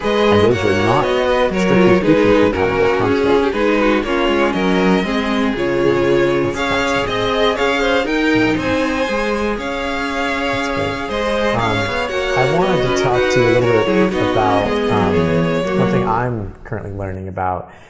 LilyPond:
<<
  \new Staff \with { instrumentName = "violin" } { \time 4/4 \tempo 4 = 119 dis''4 fis''4 dis''4 cis''4 | b'4 ais'4 gis'4 b'4 | cis''4 dis''2 cis''4~ | cis''4 f''4 dis''4 f''4 |
g''4 gis''2 f''4~ | f''2 dis''4 f''4 | fis''4 dis''4 fis''4 cis''4 | dis''2 cis''2 | }
  \new Staff \with { instrumentName = "violin" } { \time 4/4 b'4 cis''4. b'8 ais'4 | gis'4 fis'4. f'16 g'16 gis'8 fis'8 | f'4 ais'4 gis'2~ | gis'4 cis''4 dis''4 cis''8 c''8 |
ais'4 c''2 cis''4~ | cis''2 c''4 cis''4~ | cis''4. b'16 ais'16 b'4 ais'8 gis'8 | fis'4 gis'2 fis'4 | }
  \new Staff \with { instrumentName = "viola" } { \time 4/4 gis'4 fis'2~ fis'8 f'8 | dis'4 cis'2 dis'4 | cis'2 c'4 f'4~ | f'4 gis'2. |
dis'2 gis'2~ | gis'1 | fis'2.~ fis'8 e'8 | dis'8 cis'8 b2 ais4 | }
  \new Staff \with { instrumentName = "cello" } { \time 4/4 gis4 ais4 b4 fis4 | gis4 ais4 cis'4 gis4 | ais8 gis8 fis4 gis4 cis4~ | cis4 cis'4 c'4 cis'4 |
dis'4 c'4 gis4 cis'4~ | cis'2 gis4 cis'8 b8 | ais4 b8 cis'8 dis'8 e'8 fis'8 fis8 | b8 ais8 gis8 fis8 e4 fis4 | }
>>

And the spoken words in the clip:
And those are not, strictly speaking, compatible concepts. Yeah, that's fascinating. Um, that's great. Um, I wanted to talk to you a little bit about um, one thing I'm currently learning about